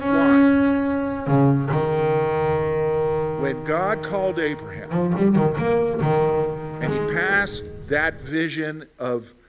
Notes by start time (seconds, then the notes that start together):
0.00 C#4
1.27 C#3
1.71 D#3
4.92 F3
5.16 G3
5.35 D#3
5.58 A#3
6.01 D#3
6.86 G#3